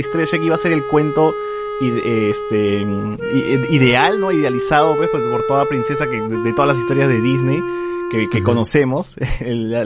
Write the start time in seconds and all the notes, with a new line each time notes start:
0.00 G#4
3.18 A#4
3.98 G4
4.75 A4
6.31 F4